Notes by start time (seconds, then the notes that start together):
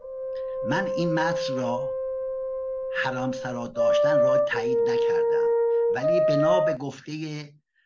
0.00 C5
3.75 D5
4.52 A#4
6.00 D#5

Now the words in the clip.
من این متن را حرام سرا داشتن را تایید نکردم ولی بنا به گفته